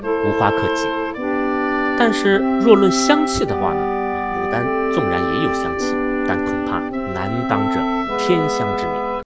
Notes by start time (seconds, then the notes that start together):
0.00 A3 E4 A4 C5
1.13 B3 D4 G4 D5
2.31 C4 E5
3.45 G3 B3 D5
4.60 A3 C4
5.76 B3 D4
6.90 C4 E5
7.47 A4
8.06 G#3 B3 B4